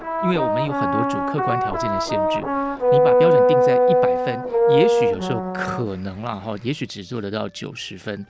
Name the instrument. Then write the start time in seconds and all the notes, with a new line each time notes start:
trombone
0.00 E4
0.36 D#4
0.68 C#4
1.37 F#4
1.73 E4
2.08 D#4
2.45 C#4
2.78 B3
4.48 A#3
5.17 F#3